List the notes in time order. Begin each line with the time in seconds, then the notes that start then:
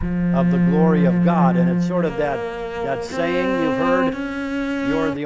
0.01 F3
2.06 A#3
3.11 C4
4.12 C#4